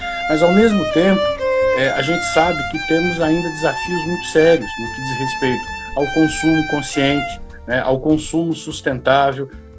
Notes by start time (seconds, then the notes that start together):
0.00 F5
0.69 D#5
0.91 D5
1.38 C5
1.84 F5
2.73 G5
3.21 A5
4.36 G5
4.61 A5
5.99 G5
6.92 F5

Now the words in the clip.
Mas, ao mesmo tempo, é, a gente sabe que temos ainda desafios muito sérios no que diz respeito ao consumo consciente, né, ao consumo sustentável.